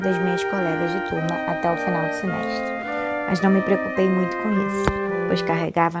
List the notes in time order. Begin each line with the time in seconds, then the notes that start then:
0.00 D#4 G4 A#4 G5
0.55 D4 F4
1.10 C4 D#4 D#5
1.67 A#3 D4
2.24 A3 C4 F5
2.81 B3 D4 D5
3.38 C4 D#4 D#5
3.95 F4 C5
4.50 G3 G4 D5
5.06 F3 B4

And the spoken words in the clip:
das minhas colegas de turma até o final do semestre, mas não me preocupei muito com isso pois carregava